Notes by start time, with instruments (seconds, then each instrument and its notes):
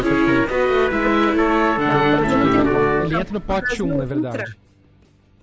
0.00 cello C#4, viola E4, trumpet G#4, oboe C#5
0.27 trumpet A#4
0.47 cello B3, viola F#4, trumpet B4, oboe D#5
0.69 cello A3
0.90 cello G#3, viola E4, oboe E5
1.33 cello A3, trumpet A4, oboe C#5
1.77 cello D3, viola D4, oboe F#5
2.22 cello A2, viola C#4, oboe E5
2.44 trumpet G4
2.64 cello D3, viola A3, trumpet F#4, oboe D5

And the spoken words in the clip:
é sorteio. tem sorteio. Não, o Depende Brasil de não quem tem um pegar. Ele não, entra no o pote Brasil 1, na entra. verdade.